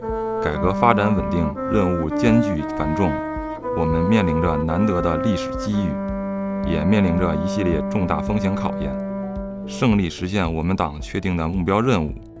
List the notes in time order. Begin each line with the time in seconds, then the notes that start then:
0.00 A3
0.52 G3
1.54 C4
2.08 D4
2.57 D#4
3.62 B3
4.66 C4
5.70 G3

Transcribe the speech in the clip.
改革发展稳定任务艰巨繁重。我们面临着难得的历史机遇，也面临着一系列重大风险考验。胜利实现我们党确定的目标任务，